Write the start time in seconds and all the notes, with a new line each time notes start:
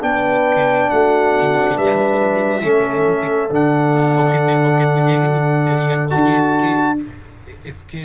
0.00 B3 D4 B4 G5
0.89 A3 F#4 F#5
1.76 G3 B4 E5
2.62 A3 C#4 A4
3.50 D3 D4 F#5
6.09 D4 F#4 A5